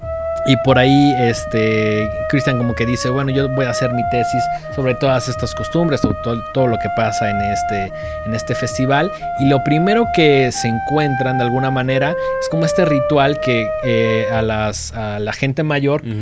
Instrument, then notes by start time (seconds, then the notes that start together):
flute
0.00 E5
0.64 F#5
1.29 D#5
2.60 C#5
3.26 D#5
3.92 F5
4.61 D#5
6.55 F5
7.87 D#5
9.19 F5
10.53 G5
11.86 C5
12.50 D5
13.17 D#5
13.82 C5